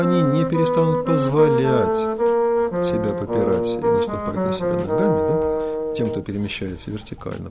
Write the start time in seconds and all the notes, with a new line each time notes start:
0.00 C4
0.52 B3
1.03 C4
1.35 A#3
1.62 A3
2.17 A#3
2.70 F3
3.26 A#2
3.81 A#3
4.06 G#3
4.34 F#3
4.58 F3
4.86 D#3